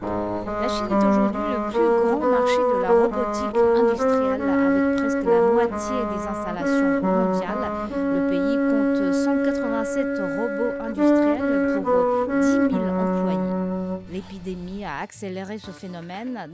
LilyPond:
\new Staff \with { instrumentName = "bassoon" } { \time 4/4 \tempo 4 = 137 gis,4 gis4 g4 gis4 | ais4 b4. ais8 gis4 | ais4 c'4 cis'2 | ais4 gis2 cis'4 |
fis4 gis4 cis'2~ | cis'1~ | cis'4 d'4 cis'4 b4 | cis'4 fis2. | }